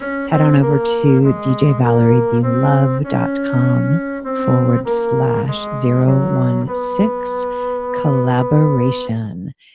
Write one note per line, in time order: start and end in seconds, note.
0.00 0.30 C#4
0.31 0.61 C4
0.61 1.21 A#3
1.23 1.82 G#3
1.82 2.42 A#3
2.42 3.02 C4
3.02 4.23 C#4
4.23 4.84 C4
4.84 5.45 A#3
5.46 6.05 G#3
6.05 6.66 F#3
6.66 9.09 B3